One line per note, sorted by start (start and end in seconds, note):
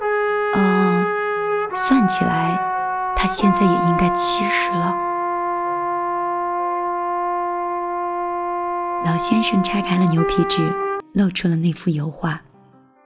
0.00 1.69 G#4
1.70 3.39 F#4
3.40 10.16 F4
10.16 11.00 G4